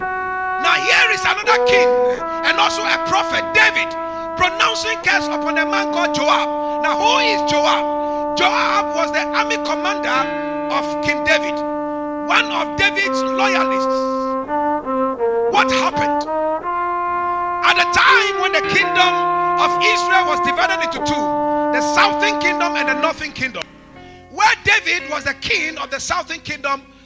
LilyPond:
\new Staff \with { instrumentName = "trombone" } { \time 4/4 \tempo 4 = 83 fis'2 b4 e'4~ | e'2. d'4~ | d'1~ | d'1~ |
d'2 c'2 | d'8 c'8 ais8 c'8 d'8 dis'8 f'4~ | f'4 g'4 f'2~ | f'8 e'8 d'2. | }